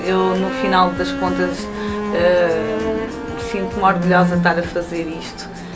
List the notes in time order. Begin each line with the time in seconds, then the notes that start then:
0.00 A#3
0.38 C4
0.79 C#4
1.56 G#3
2.34 A3
3.08 A#3
3.86 F3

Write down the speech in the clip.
Eu, no final das contas, uh, sinto-me orgulhosa de estar a fazer isto